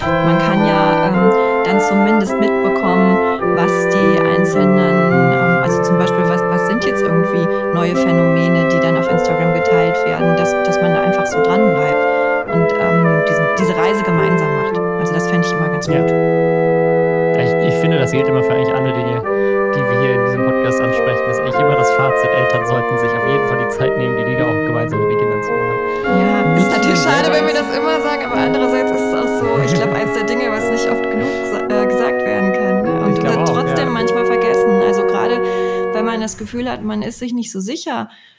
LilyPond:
<<
  \new Staff \with { instrumentName = "trumpet" } { \time 4/4 \tempo 4 = 53 g''4 f''4 e''4 d''4 | e''8 f''8 d''2 e''4 | f''4 g''4 f''4 e''8 d''8 | c''4 d''4 e''2~ |
e''4 d''4 dis''4 f''8 dis''8 | d''4 dis''4 c''4 f''4 | fis''2 e''2 | dis''4 cis''2. | }
  \new Staff \with { instrumentName = "horn" } { \time 4/4 c''8 b'8 a'4 g'8 a'8 b'4 | c''2 b'4 c''4~ | c''4 d''4 c''4 b'4 | a'2 gis'2 |
a'4 b'4 c''2 | ais'2 gis'2 | ais'4 gis'2 fis'4~ | fis'4 gis'4 fis'2 | }
  \new Staff \with { instrumentName = "trombone" } { \time 4/4 e'8 d'8 c'8 d'8 e'8 f'8 g'4~ | g'4 a'4 g'2 | a'4 g'4 c'8 d'8 e'4~ | e'4 f'4 b2 |
c'4 g'2 f'4~ | f'4 dis'2 cis'4~ | cis'4 dis'4 cis'2 | b2 ais2 | }
  \new Staff \with { instrumentName = "tuba" } { \time 4/4 e4 a4 c'4 f8 e8 | d8 c8 f4 g4 c'4 | b8 a8 b4 a4 gis4 | a8 g8 f4 e2 |
a4 g4 c'8 ais8 a4 | ais8 gis8 g8 dis8 gis8 ais8 b4 | ais4 c'4 cis'4 ais4 | b4 e4 fis2 | }
>>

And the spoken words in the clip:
man kann ja ähm, dann zumindest mitbekommen, was die einzelnen, ähm, also zum Beispiel, was, was sind jetzt irgendwie neue Phänomene, die dann auf Instagram geteilt werden, dass, dass man da einfach so dran bleibt und ähm, diesen, diese Reise gemeinsam macht. Also das fände ich immer ganz ja. Ich, ich, finde, das gilt immer für eigentlich alle Dinge, die wir hier in diesem Podcast ansprechen. Das ist eigentlich immer das Fazit. Eltern sollten sich auf jeden Fall die Zeit nehmen, die Dinge auch gemeinsam mit den Kindern zu machen. Ja, Nutzt ist natürlich schade, wenn wir das immer sagen, aber andererseits ist es auch so, ich glaube, eins der Dinge, was nicht oft genug äh, gesagt werden kann. Ne? Und wird auch, trotzdem ja. manchmal vergessen. Also gerade, wenn man das Gefühl hat, man ist sich nicht so sicher,